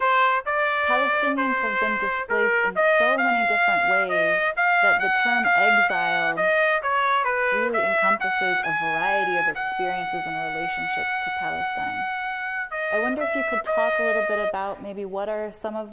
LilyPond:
\new Staff \with { instrumentName = "trumpet" } { \time 4/4 \tempo 4 = 132 c''4 d''2 c''4~ | c''4 ais'4 dis''4 f''4~ | f''4 dis''4 f''4 fis''4 | f''4 fis''4 dis''4 cis''4 |
b'4 e''4 fis''4 gis''4~ | gis''4 fis''2.~ | fis''1 | dis''4 e''4 dis''2 | }